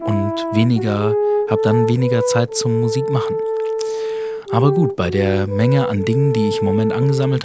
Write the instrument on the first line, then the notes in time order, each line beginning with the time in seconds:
horn
0.00 E4
0.75 F#4
0.98 G#4
1.46 A4
1.97 B4
2.47 A4
4.46 G4
4.98 F#4
5.47 B4
5.96 A4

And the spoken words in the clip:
und weniger, habe dann weniger Zeit zum Musik machen. Aber gut, bei der Menge an Dingen, die ich im Moment angesammelt